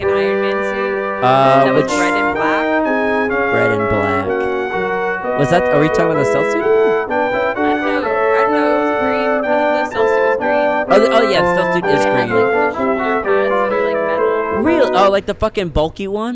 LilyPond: <<
  \new Staff \with { instrumentName = "trumpet" } { \time 4/4 \tempo 4 = 127 d''2. dis''4 | f''4 g''4 gis''4 f''4 | e''4 fis''2 dis''4~ | dis''4 e''4 fis''4 g''4 |
fis''4 e''4 fis''2 | g''4 a''4 g''4 e''4 | a''4 g''4 f''4 e''4 | d''4 e''8 d''8 c''4 b'4 | }
  \new Staff \with { instrumentName = "horn" } { \time 4/4 b'2. c''4 | ais'2 gis'2~ | gis'4 fis'4 ais'4 b'4~ | b'2 a'4 b'4 |
a'8 b'8 cis''4 d''2~ | d''4 c''4 d''4 c''4~ | c''4 b'4 a'4 g'8 a'8 | b'2~ b'8 a'16 g'16 fis'4 | }
  \new Staff \with { instrumentName = "trombone" } { \time 4/4 g'1 | f'4 dis'2 cis'4~ | cis'2 fis'2~ | fis'4 e'2 d'8 e'8 |
fis'8 g'8 a'2. | d'4 e'4 d'4 g'4 | f'8 e'8 d'4 c'8 d'8 e'8 fis'8 | g'8 f'8 e'2 dis'4 | }
  \new Staff \with { instrumentName = "tuba" } { \time 4/4 g2. c'4 | d'4 dis'4 c'4 cis'4~ | cis'4 ais4 fis4 b4~ | b8 a8 gis4 a4 b8 cis'8 |
d'4 a4 d'4 c'4 | b4 a4 b4 c'4 | f4 g4 a8 b8 c'4 | g4 gis4 a4 b4 | }
>>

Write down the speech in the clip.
an Iron Man suit uh, that which was red and black. red and black. Was that? Are we talking about the stealth suit again? I don't know. I don't know. It wasn't green. I thought the stealth suit was green. Oh, the, oh yeah, the stealth suit is but it green. has like the shoulder pads that are like metal. Real? Oh, like the fucking bulky one.